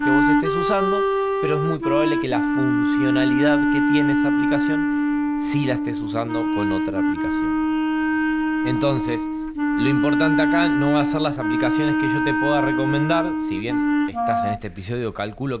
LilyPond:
\new Staff \with { instrumentName = "clarinet" } { \time 4/4 \tempo 4 = 132 d'4 g'2. | e'4 d'2.~ | d'1~ | d'4.~ d'16 dis'4. d'8 dis'16~ |
dis'1~ | dis'4 d'2.~ | d'4 dis'2.~ | dis'2 d'4 ais4 | }